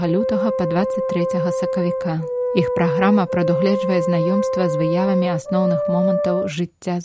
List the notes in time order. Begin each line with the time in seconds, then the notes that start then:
0.00 C5
2.19 B4
3.25 C5
5.44 D5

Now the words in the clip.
лютага па 23 сакавіка. Іх праграма прадугледжвае знаёмства з выявамі асноўных момантаў жыцця